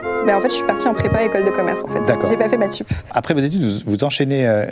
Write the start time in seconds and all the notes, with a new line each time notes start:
0.00 A3 C4 F4 F5
0.25 D#5
0.46 A#3 C#4 C#5
0.72 G#3
0.92 F#3 A#4 D#5
1.39 G#3 C4 G#4
1.63 F#4
1.85 C#3 G#3 F4 C#5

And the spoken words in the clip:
Ben, en fait, je suis partie en prépa école de commerce, en fait. D'accord. J'ai pas fait Matsup. Après vos études, vous, enchaînez